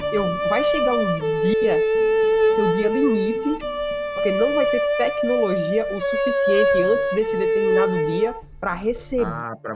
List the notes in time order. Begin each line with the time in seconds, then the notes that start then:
0.00 D5
1.19 A4
3.61 D5
5.99 C#5
7.19 A4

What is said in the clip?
Que eu vai chegar um dia, seu dia limite, porque não vai ter tecnologia o suficiente antes desse determinado dia para receber, Ah, pra